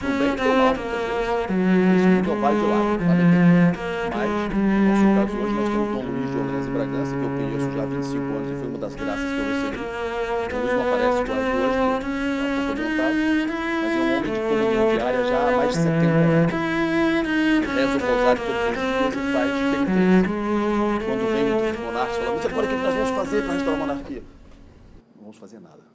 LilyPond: \new Staff \with { instrumentName = "cello" } { \time 4/4 \tempo 4 = 80 cis'8 c'8 ais4 fis4 gis4 | f4 ais8 gis8 g4 gis4 | cis1 | cis'4 ais4 b4 c'4 |
cis'4 dis'4 e'4 a4 | b4 e4 e'4 dis'8 cis'8 | b8 ais8 c'8 cis'4 fis8 gis4 | a4 ais4 c'4 cis'4 | }